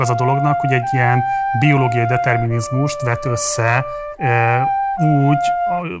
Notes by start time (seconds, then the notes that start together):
0.00 F5
0.82 G5
1.63 F5
2.48 D5
4.17 G5
4.97 F5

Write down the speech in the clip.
az a dolognak, hogy egy ilyen biológiai determinizmust vet össze úgy a